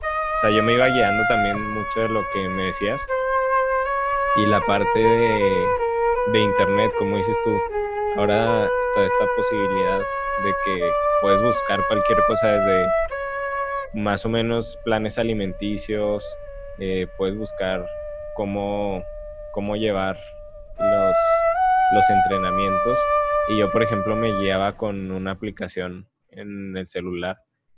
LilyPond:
\new Staff \with { instrumentName = "flute" } { \time 4/4 \tempo 4 = 78 dis''4 f''4 cis''2 | c''4 cis''4 ais'4 b'8 ais'8 | b'4 ais'4 gis'4 b'4~ | b'4 cis''4 d''4 cis''8 d''8 |
e''4 cis''4 d''2~ | d''1~ | d''2. e''4 | fis''4 d''2. | }